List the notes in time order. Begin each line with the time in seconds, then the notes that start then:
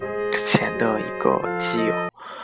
0.00 G#3 G#4 C5 D#5
0.73 F#3
1.40 F3 A4 F5
1.76 D#5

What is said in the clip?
之前的一个基友，